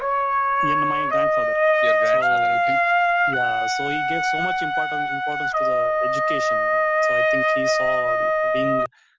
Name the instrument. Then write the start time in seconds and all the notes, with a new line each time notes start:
trumpet
0.00 C#5
1.11 D#5
2.22 F5
3.33 F#5
5.53 D#5